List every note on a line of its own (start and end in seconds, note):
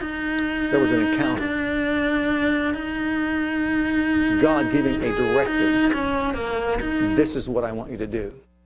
0.00 1.36 D#4
1.38 2.74 D4
2.74 5.01 D#4
5.03 5.46 G#4
5.46 5.91 D#4
5.93 6.34 C#4
6.34 6.79 A#3
6.80 7.25 D#4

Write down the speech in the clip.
There was an encounter. God giving a directive. This is what I want you to do.